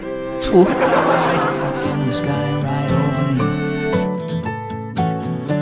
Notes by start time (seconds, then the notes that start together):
0.00 C3 E4 G4 C5
1.94 B3 D4 D5
2.65 C4 E5
3.35 A3 A4 F#5